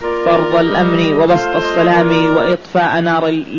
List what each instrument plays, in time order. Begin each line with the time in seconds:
0.00 bassoon A#3, clarinet F4, oboe A#4, flute D5
0.62 bassoon G3, clarinet G4, flute D#5
1.26 bassoon A3, clarinet F4, oboe C5, flute F5
1.60 flute D#5
1.91 bassoon A#3, oboe A#4, flute D5